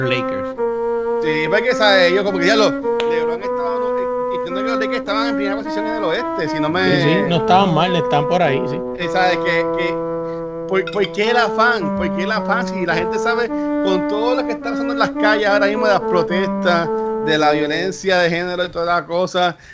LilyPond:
\new Staff \with { instrumentName = "bassoon" } { \time 4/4 \tempo 4 = 107 c'4 ais2 c'4 | cis'4 ais4 b2 | c'4 cis'4 dis'4 e'8 dis'8 | cis'8 b8 a8 fis8 b4 b,4 |
e1 | a4 g4 fis4 a4 | d'2 cis'4 d'8 cis'8 | b8 a8 g4 a4 d4 | }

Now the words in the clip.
los Lakers. Sí, porque ¿sabes? ellos como que ya los LeBron estaba eh, entiendo que los Lakers estaban en primera posición en el oeste, si no me Sí, sí, no estaban mal, están por ahí, sí. Eh, ¿Sabes que que ¿por, ¿Por qué el afán? ¿Por qué el afán? Si la gente sabe, con todo lo que está pasando en las calles ahora mismo de las protestas, de la violencia de género y todas las cosas,